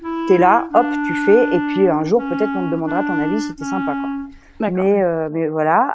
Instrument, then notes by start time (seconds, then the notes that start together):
clarinet
0.00 E4
0.69 D4
2.14 C#4
2.82 D4
3.57 C#4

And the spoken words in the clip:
t'es là, hop, tu fais, et puis un jour, peut-être qu'on te demandera ton avis si t'es sympa, quoi. Mais, euh, mais voilà.